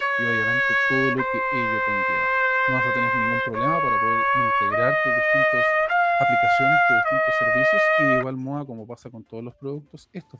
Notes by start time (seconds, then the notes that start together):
0.00 C#5
1.18 C5
3.53 C#5
4.71 D#5
5.89 F5
7.04 D#5